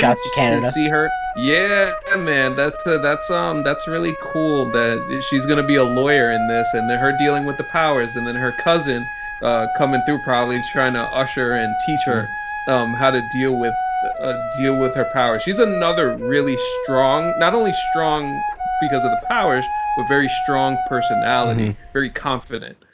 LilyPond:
\new Staff \with { instrumentName = "flute" } { \time 4/4 \tempo 4 = 89 b'4 fis''4 dis''4 cis''4 | dis''2 cis''2 | dis''4 f''4 fis''4 gis''4~ | gis''2 fis''4 gis''4~ |
gis''4 fis''4 gis''2 | fis''4 e''2 dis''4 | b'4 e''4 fis''4 gis''8 fis''8 | f''8 fis''8 gis''4 fis''4 f''4 | }